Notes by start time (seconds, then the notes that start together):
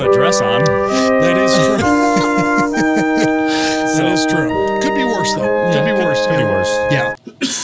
0.00 G3 G4 B4 D5
0.88 C4 C5 D#5
1.79 D4 F4 A#4 F5
2.70 D#4 G5
4.48 G3 A#5
5.37 G#3 C5 G#5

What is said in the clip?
a dress on. That is true. That is So- true. Could be worse though. Yeah, could be could- worse. could be know. worse. Yeah.